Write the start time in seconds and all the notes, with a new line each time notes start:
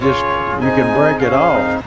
0.00 C#4 F4 G#4 C#5
0.60 C4 D#4 G#5
1.18 C#4 F5
1.51 C4 D#4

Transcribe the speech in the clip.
just you can break it off,